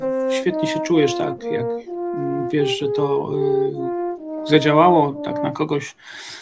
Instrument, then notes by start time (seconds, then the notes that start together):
horn
0.00 C4
0.48 D#4
0.91 F4
1.38 A#3
1.86 F4
2.56 G4
2.78 G#4
3.26 G4
3.72 F4
4.17 D#4
5.12 D4